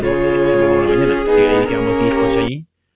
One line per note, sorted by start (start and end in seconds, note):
0.00 0.83 C#3
0.00 1.23 F4
0.00 2.08 G#4
0.00 0.86 C#5
0.86 1.26 C#4
0.86 1.65 G#4
1.26 1.67 B3
1.26 1.67 D#4
1.65 2.48 A#3
1.65 2.48 C#4
1.65 2.47 A#4
2.08 2.48 G4